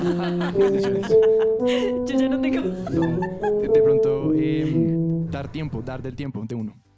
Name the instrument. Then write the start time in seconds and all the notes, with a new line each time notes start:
tuba
0.00 F3
0.53 G3
1.07 A3
1.59 B3
2.11 C4
2.62 F#3
2.92 E3
3.14 F#3
3.40 G#3
3.67 A3
4.20 D#3
4.71 E3